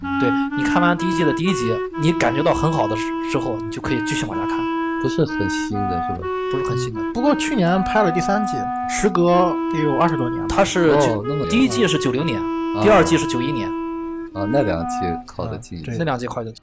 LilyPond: \new Staff \with { instrumentName = "clarinet" } { \time 4/4 \tempo 4 = 126 cis'4 d'4 e'4 fis'4 | e'1 | dis'4 e'2 dis'4 | b4 fis'4. e'8 dis'4 |
b2.~ b8 e'8~ | e'2~ e'8 dis'4 gis'8~ | gis'8 fis'4 e'2~ e'8~ | e'2 dis'4 b4 | }